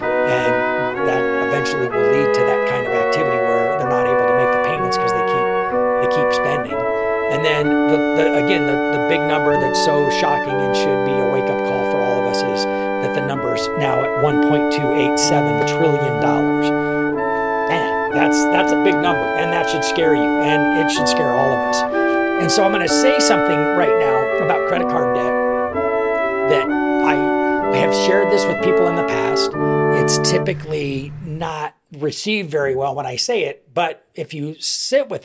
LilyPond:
<<
  \new Staff \with { instrumentName = "trumpet" } { \time 4/4 \tempo 4 = 63 b'4 cis''4 e''2 | d''4 cis''4 d''4 e''4 | fis''2 a''4 g''4~ | g''2 e''4 fis''4~ |
fis''2 a''4 fis''4 | g''4 fis''8 g''8 a''4 g''4 | fis''4 e''4 d''4 e''4 | fis''4 e''2 d''4 | }
  \new Staff \with { instrumentName = "horn" } { \time 4/4 fis'2 b'4 cis''4 | b'4 ais'4 b'4 a'4~ | a'2. b'4~ | b'2 a'2~ |
a'1~ | a'2 d''4. cis''8 | d''4 cis''4 b'4 a'8 g'8 | fis'4 b'4 a'8 g'8 fis'4 | }
  \new Staff \with { instrumentName = "trombone" } { \time 4/4 dis'4 cis'4 gis'4 fis'4~ | fis'2. e'4 | d'1~ | d'2 e'4 d'4~ |
d'2 e'4 d'4 | e'4 d'4 fis'4 g'4 | a'4. g'8 fis'4 e'4 | d'2 cis'4 a4 | }
  \new Staff \with { instrumentName = "tuba" } { \time 4/4 b4 ais4 gis4 ais4 | b4 fis4 b4 cis'4 | d'2 fis4 g4~ | g2 cis'4 d'4 |
d4 d'4 cis'4 d'4 | cis'4 d'4 b4 e'4 | d'4 a4 b4 cis'4 | d'4 g4 a4 d4 | }
>>